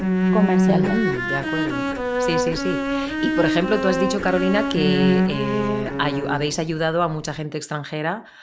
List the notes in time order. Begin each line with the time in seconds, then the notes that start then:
0.00 F#3
0.87 F#4
1.15 F4
1.43 D#4
1.69 C#4
1.95 B3
2.55 C#4
3.08 D#4
3.62 C4
4.21 C#4
4.75 F#3
5.30 G#3
5.89 C#3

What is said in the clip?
comercialmente. de acuerdo. Sí, sí, sí. Y por ejemplo, tú has dicho, Carolina, que eh, habéis ayudado a mucha gente extranjera